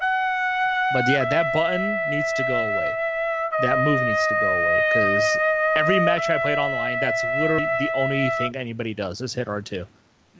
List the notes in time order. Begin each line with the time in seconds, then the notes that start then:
0.00 F#5
1.19 E5
3.51 D#5
6.16 E5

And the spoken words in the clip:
But yeah, that button needs to go away. That move needs to go away because every match I played online, that's literally the only thing anybody does is hit R2.